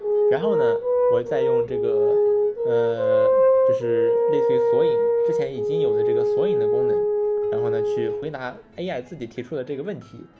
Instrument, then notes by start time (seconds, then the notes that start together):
horn
0.00 G#4
0.39 A#4
0.81 B4
1.25 A#4
1.68 G#4
2.56 A#4
2.96 C5
3.80 A#4
5.53 G#4